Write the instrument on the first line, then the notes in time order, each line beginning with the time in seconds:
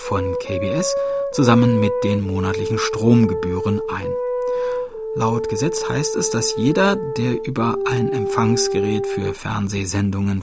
horn
0.00 B4
0.44 C#5
1.32 B4
2.21 A4
3.99 B4
4.91 A4
7.58 G4